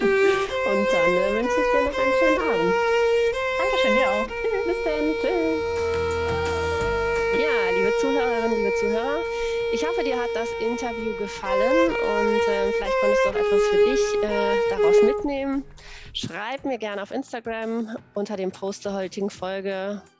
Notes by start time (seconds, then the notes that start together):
0.00 G4
0.49 C5
1.42 B4
1.92 C5
2.39 A#4
3.32 C5
4.28 A#4
11.44 C5
11.88 A#4
12.84 C5
13.32 G#4
14.29 A#4
14.76 G#4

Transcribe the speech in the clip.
und dann äh, wünsche ich dir noch einen schönen Abend. Dankeschön, dir auch. Tschüss. Bis dann. Tschüss. Ja, liebe Zuhörerinnen, liebe Zuhörer, ich hoffe, dir hat das Interview gefallen und äh, vielleicht konntest du auch etwas für dich äh, daraus mitnehmen. Schreib mir gerne auf Instagram unter dem Post der heutigen Folge,